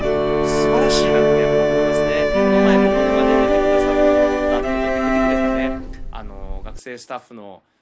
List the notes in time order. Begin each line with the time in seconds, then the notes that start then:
0.00 D3 A3 F#4 D5
2.33 G3 B3 G4
2.90 A3 C4
3.48 B3 D4
4.62 C4 E5